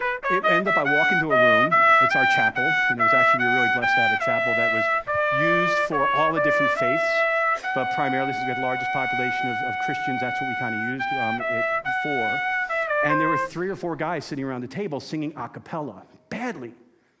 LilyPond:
\new Staff \with { instrumentName = "trumpet" } { \time 4/4 \tempo 4 = 142 b'8 cis''8 dis''8 e''8 fis''4 dis''4 | e''4 g''4 fis''4 e''4 | fis''4 g''4 e''2 | d''2 cis''4 d''4 |
e''2 fis''2~ | fis''1~ | fis''2 g''4 e''4 | fis''2 e''8 d''8 c''4 | }